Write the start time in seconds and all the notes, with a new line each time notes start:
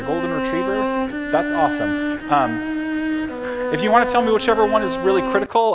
0.00 C4
1.10 D4
2.19 D#4
3.28 B3
4.37 C4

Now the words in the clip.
golden retriever, that's awesome. Um, if you want to tell me whichever one is really critical,